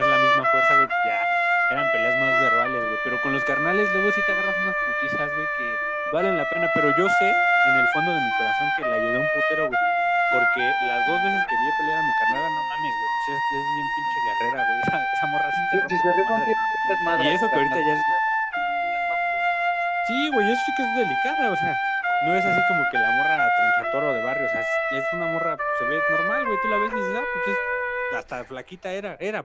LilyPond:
\new Staff \with { instrumentName = "trumpet" } { \time 4/4 \tempo 4 = 68 d''8 e''8 f''4 e''4 d''4~ | d''2. e''4 | f''4 g''4 dis''4 f''4 | g''4 a''4 ais''2~ |
ais''8 g''4. a''2~ | a''4 f''2 g''4~ | g''4 f''4 g''8 f''8 e''4~ | e''4 d''4 c''8 b'4. | }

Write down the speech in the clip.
es la misma fuerza, güey, pues ya eran peleas más verbales, güey. Pero con los carnales luego sí te agarras unas putizas, güey, que valen la pena. Pero yo sé, en el fondo de mi corazón, que le ayudé un putero, güey. Porque las dos veces que vi a pelear a mi carnal, no mames, güey, pues es, bien pinche guerrera, güey. Esa, esa morra sí te rompe Y eso que ahorita ya es... Sí, güey, eso sí que es delicada, o sea, no es así como que la morra tronchatoro de barrio, o sea, es, una morra, pues, se ve normal, güey, tú la ves y dices, ah, pues es, hasta flaquita era, era,